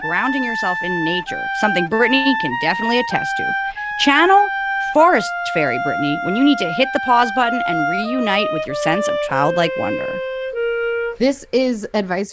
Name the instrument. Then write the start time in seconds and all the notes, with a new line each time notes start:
clarinet
0.00 A5
1.25 G5
1.91 A5
2.49 A#5
3.09 G5
3.75 G#5
4.33 G5
4.97 F5
6.82 G5
7.42 F5
8.04 D#5
8.67 D5
9.30 C5
10.53 A#4